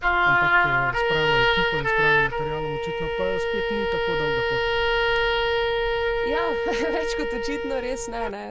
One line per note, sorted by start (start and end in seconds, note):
0.02 0.93 F4
0.93 1.83 A#4
1.83 2.29 A4
2.31 8.31 A#4